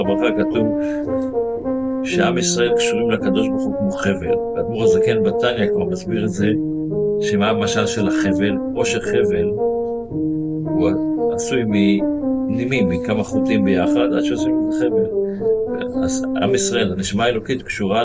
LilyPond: \new Staff \with { instrumentName = "tuba" } { \time 4/4 \tempo 4 = 113 dis'4 d'4 c'8 ais8 c'4 | f4 ais4 c'4 cis'4 | ais4 a4 ais8 gis8 fis8 f8 | dis4 gis4 ais4 dis'8 d'8 |
c'8 ais8 gis4 ais4 dis4 | dis'4 ais4 dis'8 d'8 c'4 | b4 c'4 d'4 dis'4 | a8 g8 a8 b8 c'4 g4 | }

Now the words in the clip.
הברכה, כתוב שעם ישראל קשורים לקדוש ברוך הוא כמו חבל. ואדמו"ר הזקן בתניא כבר מסביר את זה, שמה המשל של החבל, כמו שחבל הוא עשוי מנימים, מכמה חוטים ביחד, עד שעושים מזה חבל. אז עם ישראל, הנשמה האלוקית קשורה